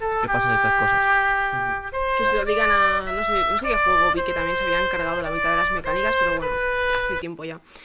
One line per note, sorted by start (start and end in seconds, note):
0.00 0.27 A4
0.27 1.92 G4
1.92 2.45 C5
2.45 3.01 D5
3.06 3.61 E5
3.63 4.16 D5
4.16 5.24 C5
5.24 5.79 D5
5.84 6.40 C5
6.41 7.22 B4